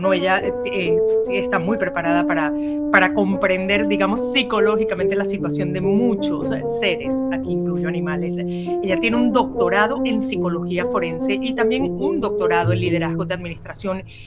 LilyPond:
\new Staff \with { instrumentName = "tuba" } { \time 4/4 \tempo 4 = 145 d'8 cis'8 b4 a4 b4 | cis'4 d'2. | cis'4 d'4 b4 a4 | g4 d4 g4 d'8 c'8 |
ais4 c'4 f2~ | f4 f'8 e'8 d'8 c'8 ais4 | c'4 f4 b4 c'4 | a8 f8 g8 gis8 a8 a,8 e4 | }